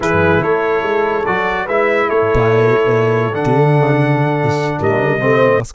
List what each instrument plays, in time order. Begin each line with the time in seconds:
0.00 tuba E3, trombone E4, horn G#4, trumpet B4
0.42 tuba A3, horn A4, trumpet C#5
0.82 tuba G#3
1.25 tuba F#3, trombone F#4, trumpet D5
1.64 tuba G#3, trombone E4, horn B4, trumpet E5
2.08 tuba A3, horn A4, trumpet C#5
3.32 tuba D3, trombone D4, trumpet F#5
4.79 tuba G3, horn A#4, trumpet D#5
5.20 tuba A3, trombone C4, horn C5